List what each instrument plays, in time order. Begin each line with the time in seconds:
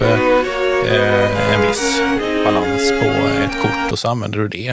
0.00 cello B3, viola D#4, violin F#4 B4
0.43 cello A#3, viola F#4, violin C#5
0.86 cello B3, violin B4 D#5
1.31 cello G#3, viola G#4, violin F5
1.75 cello A#3, viola C#4, violin A#4 F#5
2.15 cello C4, viola D#4, violin G#4 D#5
2.62 viola C#4, cello C#4, violin F5
3.48 cello A#3, violin A#4 G5